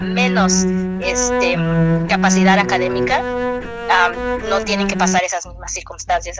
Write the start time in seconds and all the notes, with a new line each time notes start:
0.00 F#3
1.02 B3
1.54 E3
2.09 F#3
2.61 B2
3.08 B3
3.64 A#3
4.14 B3
4.40 A3
4.66 G3
4.93 F#3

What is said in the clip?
menos este, capacidad académica no tienen que pasar esas mismas circunstancias.